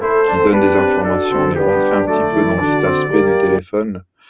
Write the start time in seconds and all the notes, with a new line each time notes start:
0.00 A3 E4 A4 C5
0.27 D4
0.37 C4
0.51 B3 D4 G4 B4
0.77 C4
1.03 D4 F#4 A4
1.30 D3 C4
1.55 G3 B3 D4 G4
2.06 F#3 A3 D5
2.32 E3 E4
2.58 D3 D4 F#4
2.83 C4
3.08 G3 A#3 G4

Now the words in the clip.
qui donne des informations. On est rentré un petit peu dans cet aspect du téléphone,